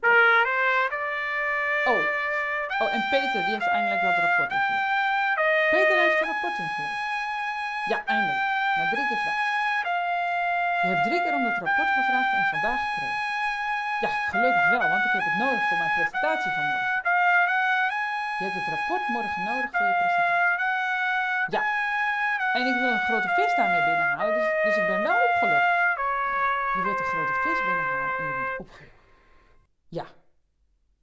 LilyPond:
\new Staff \with { instrumentName = "trumpet" } { \time 4/4 \tempo 4 = 67 ais'8 c''8 d''2 g''4 | f''4 g''4 dis''4 gis''4~ | gis''4 g''4 gis''4 f''4~ | f''4 g''4 gis''2 |
f''8 fis''8 gis''4 fis''4 f''8 fis''8 | gis''2 f''4 fis''4 | gis''4 fis''4 f''4 dis''4 | f''4 cis''4 c''2 | }